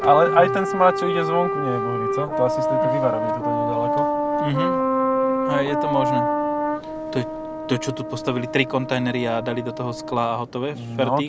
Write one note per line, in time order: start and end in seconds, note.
0.00 2.26 G4
2.29 3.40 D#4
3.40 4.52 D4
4.52 5.65 C4
5.68 6.80 D4
6.80 10.18 D#4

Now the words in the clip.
Ale aj ten smrad, čo ide zvonku, nie je bohvý, co? To asi z tejto vyvarovne, tuto nedaleko. Mhm. A je to možné. To, to, čo tu postavili tri kontajnery a dali do toho skla a hotové, No, fertig.